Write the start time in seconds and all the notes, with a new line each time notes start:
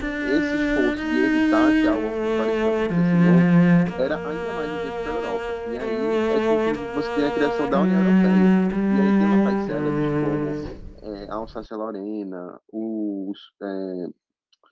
0.00 D4
0.97 D#4
1.93 A3
2.89 F3
3.89 A#3
5.80 A3
6.74 A#3
7.73 F#3
8.72 G3
9.67 D3